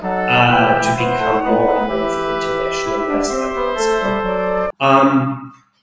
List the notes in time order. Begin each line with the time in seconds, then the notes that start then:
0.00 F#3 D#4 A4 F#5
0.47 E3 E4 G4 G5
0.95 B3 C5 F#5
1.18 A3
1.43 B3 D#4 B4
1.88 E3 G4 E5
2.84 E4
3.07 D4
3.28 C4 C5
3.54 B3
3.75 A3 A4
4.01 G3
4.22 F#3 D5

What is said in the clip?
uh, to become more and more of an international lifestyle hotspot. Um,